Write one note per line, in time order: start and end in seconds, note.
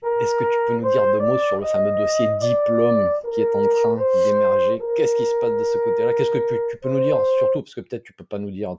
0.02 0.82 A#4
0.82 1.19 C5
1.19 1.59 D5
1.61 2.41 D#5
2.41 3.21 D5
3.24 3.97 A#4
3.97 4.77 C5
4.79 6.79 A#4
6.82 7.60 C5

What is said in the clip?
est-ce que tu peux nous dire deux mots sur le fameux dossier diplôme qui est en train d'émerger? Qu'est-ce qui se passe de ce côté-là? Qu'est-ce que tu, peux nous dire surtout parce que peut-être tu peux pas nous dire